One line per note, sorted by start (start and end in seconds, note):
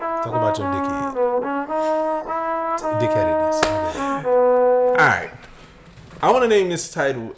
0.00 0.28 E4
0.31 0.59 D#4
0.59 1.13 C#4
1.13 1.41 B3
1.42 1.68 C#4
1.68 2.24 D#4
2.27 2.82 E4
2.82 3.94 D#4
3.96 4.22 C#4
4.22 5.06 B3